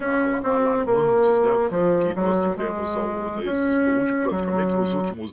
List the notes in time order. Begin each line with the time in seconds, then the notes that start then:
0.00 C#4
0.43 C4
0.86 A#3
1.70 F3
2.15 F#3
2.56 G#3
3.44 C#4
4.31 F#3